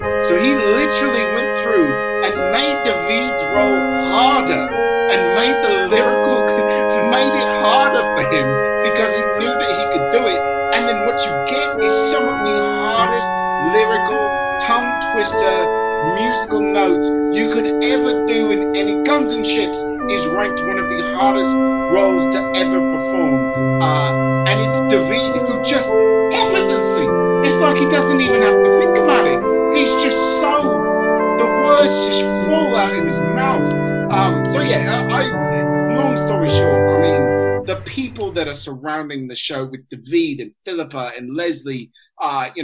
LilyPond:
<<
  \new Staff \with { instrumentName = "trumpet" } { \time 4/4 \tempo 4 = 51 dis''2 f''2 | g''4 gis''2 dis''4 | f''2 fis''4 a''4 | gis''4 a''4 fis''2~ |
fis''4 d''4 e''2~ | e''2. d''4~ | d''4 c''4 d''8 c''8 b'4~ | b'4 a'2 g'4 | }
  \new Staff \with { instrumentName = "horn" } { \time 4/4 c''2 cis''2~ | cis''4 c''2. | cis''1~ | cis''2 a'2~ |
a'4 g'2.~ | g'2 a'2 | g'8 f'8 e'4 d'2 | e'2 d'2 | }
  \new Staff \with { instrumentName = "trombone" } { \time 4/4 gis'1 | ais'4 dis'2 gis'4~ | gis'2 cis'4 fis'4~ | fis'8 e'4. d'2~ |
d'2 c'2~ | c'1 | b4 c'4 a4 g4~ | g2 fis4 b4 | }
  \new Staff \with { instrumentName = "tuba" } { \time 4/4 gis2 cis'4 c'4 | ais4 gis2. | cis'2 a8 gis8 fis4 | cis'4 a4 d'2~ |
d'4 b4 c'2 | c4 c'8 b8 a8 g8 f4 | g4 a4 fis4 g8 fis8 | e8 d8 c4 d4 g,4 | }
>>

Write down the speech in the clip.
So he literally went through and made Daveed's role harder and made the lyrical, made it harder for him because he knew that he could do it. And then what you get is some of the hardest lyrical, tongue twister, musical notes you could ever do in any Guns and Ships is ranked one of the hardest roles to ever perform. Uh, and it's Daveed who just effortlessly, it's like he doesn't even have to think about it he's just so the words just fall out of his mouth. Um, so yeah, I, I, long story short, I mean the people that are surrounding the show with Daveed and Phillipa and Leslie, uh, you